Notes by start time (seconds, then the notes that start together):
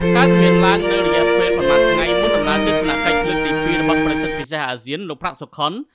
0.00 F3 F4 A4 C5
0.79 A#3 A#4 D5
1.59 A3 C5
2.00 A#3 A#4 D5
2.24 G#3
2.42 G3 D#4 D#5
2.67 D#3
2.84 A#3 F5
3.04 D4
3.23 D#3 D#4 G5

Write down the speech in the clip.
កើតមានឡើងនៅរយៈពេលប្រមាណថ្ងៃមុនដំណើរទស្សនកិច្ចលើកទី2របស់ប្រសិទ្ធពិសេសអាស៊ានលោកប្រាក់សុខុន